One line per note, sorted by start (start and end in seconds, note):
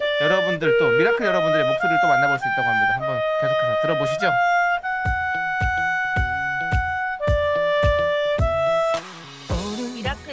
0.00 0.59 D5
0.61 1.20 A#4
1.20 1.79 D#5
1.79 2.39 F5
2.40 2.99 G5
2.99 4.19 D#5
4.19 4.79 F5
4.82 7.19 F#5
7.19 8.39 D5
8.39 8.99 E5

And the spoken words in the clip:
여러분들 또 미라클 여러분들의 목소리를 또 만나볼 수 있다고 합니다. 한번 계속해서 들어보시죠. 미라클